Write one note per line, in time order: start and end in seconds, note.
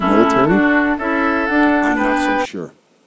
0.00 0.48 A3
0.00 0.49 C#4
0.00 0.47 E4
0.00 0.98 A4
0.47 0.97 D4
0.47 1.00 D4
0.47 0.96 F#4
0.98 1.48 C#4
0.98 1.49 E4
0.98 1.95 A4
0.98 1.46 E5
1.46 1.96 D4
1.46 2.45 D4
1.46 1.95 F#5
1.95 2.45 B3
1.95 2.44 B4
1.95 2.45 G5